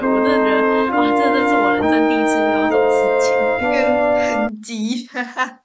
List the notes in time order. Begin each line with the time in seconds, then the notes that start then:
0.00 C4 D#4 A4 C5
0.86 D4 F4 F5
0.93 A#4
1.80 D#4 G5
2.68 A3 C5 F5
3.59 B3 D4 D5